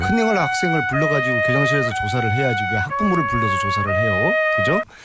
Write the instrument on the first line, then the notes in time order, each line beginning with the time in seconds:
trumpet
0.00 F#5
0.93 D#5
1.90 F#5
2.89 C#5
3.86 D#5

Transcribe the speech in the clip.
큰형을 학생을 불러가지고 교장실에서 조사를 해야지 왜 학부모를 불러서 조사를 해요? 그죠?